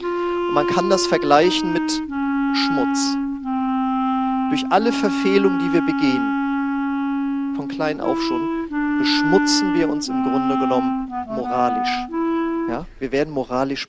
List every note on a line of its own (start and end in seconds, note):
0.00 1.36 F4
1.39 2.06 D#4
2.06 3.41 C#4
3.41 4.74 C4
4.74 7.98 C#4
8.00 8.68 E4
8.69 10.05 D4
10.05 11.07 C4
11.07 11.24 B3
11.25 11.40 A3
11.40 12.08 B3
12.08 12.77 E4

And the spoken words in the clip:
Und man kann das vergleichen mit Schmutz. Durch alle Verfehlungen, die wir begehen, von klein auf schon, beschmutzen wir uns im Grunde genommen moralisch. Ja, wir werden moralisch